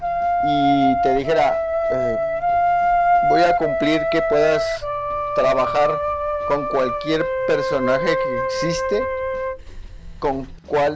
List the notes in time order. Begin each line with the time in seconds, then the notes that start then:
0.00 F5
1.23 E5
2.40 F5
3.58 E5
4.81 D5
7.17 C5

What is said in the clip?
y te dijera, eh, voy a cumplir que puedas trabajar con cualquier personaje que existe, ¿con cuál